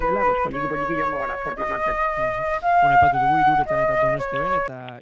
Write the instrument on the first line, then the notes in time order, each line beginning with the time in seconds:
flute
0.00 B4
0.52 C#5
1.56 D#5
2.61 F5
3.12 F#5
3.65 D#5
4.17 C#5